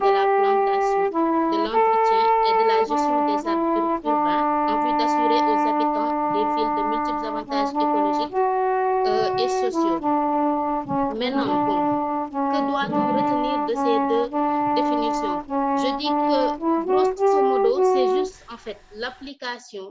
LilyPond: \new Staff \with { instrumentName = "saxophone" } { \time 4/4 \tempo 4 = 105 g'2 e'4 a'4~ | a'4 d'4 e'4 d'4~ | d'1~ | d'4 cis'8 d'4 fis'4.~ |
fis'4 e'8 d'4. cis'8 b16 cis'16 | d'4. cis'4 d'4. | cis'4 d'2 cis'4 | d'4 e'8 fis'8 g'4 fis'4 | }